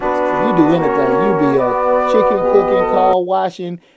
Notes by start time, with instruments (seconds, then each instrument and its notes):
0.00 bassoon B3, trombone D4, saxophone F#4, flute B4
0.77 bassoon A#3, trombone C#4, flute C#5
1.55 trombone B3, bassoon B3, flute D5
2.35 bassoon B2, saxophone G4, flute D#5
2.76 saxophone A4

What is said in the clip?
That's true. You do anything. You be a chicken cooking, car washing,